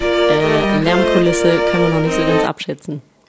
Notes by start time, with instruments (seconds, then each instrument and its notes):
0.00 cello A#3, viola F4, violin A#4 D5
0.40 cello A3, viola G4, violin D#5
0.62 cello G3
0.82 cello A3, viola F4, violin C5 F5
1.04 violin D#5
1.23 cello A#3, violin A#4 D5
2.04 cello C4, viola D#4, violin D#5
2.27 violin A4